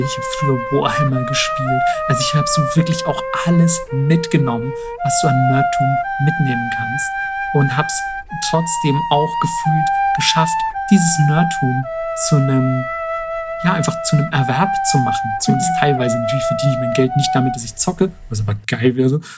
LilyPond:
\new Staff \with { instrumentName = "flute" } { \time 4/4 \tempo 4 = 109 c''4. d''8 dis''4 f''8 dis''8 | d''4 c''2 ais'4~ | ais'4 f''2 g''4~ | g''2. gis''8 ais''8~ |
ais''4. g''4 a''4 g''8~ | g''4. e''2~ e''8~ | e''2 g''2 | fis''4 e''2 fis''4 | }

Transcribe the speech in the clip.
Ich habe früher Warhammer gespielt. Also ich habe so wirklich auch alles mitgenommen, was du an Nerdtum mitnehmen kannst. Und habe es trotzdem auch gefühlt geschafft, dieses Nerdtum zu einem, ja, einfach zu einem Erwerb zu machen. Zumindest mhm. teilweise. Natürlich verdiene ich mein Geld nicht damit, dass ich zocke, was aber geil wäre.